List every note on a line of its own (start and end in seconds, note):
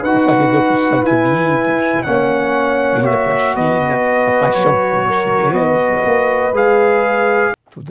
0.00 1.02 D#4
0.00 1.05 F#4
0.00 2.00 B4
0.00 1.03 F#5
1.02 2.02 E4
1.02 2.04 E4
1.02 2.03 G#5
2.03 3.54 A#3
2.03 3.02 C#4
2.03 3.54 C#5
2.03 3.03 F#5
3.02 6.52 F#4
3.02 3.54 E5
3.54 4.54 B3
3.54 5.04 B4
3.54 4.53 D#5
4.53 5.52 F#3
4.53 5.53 C#5
5.07 5.52 A#4
5.52 6.02 B3
5.52 7.52 B4
5.52 6.54 D#5
6.04 6.51 A#3
6.51 7.51 G#3
6.51 7.54 G#4
6.51 7.54 F5